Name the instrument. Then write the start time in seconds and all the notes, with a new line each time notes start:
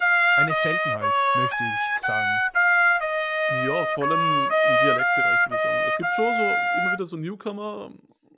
trumpet
0.00 F5
0.49 D#5
1.00 C#5
1.50 G#5
2.02 F#5
2.54 F5
3.00 D#5
4.01 C#5
4.50 D#5
4.98 F5
5.50 D#5
6.01 F5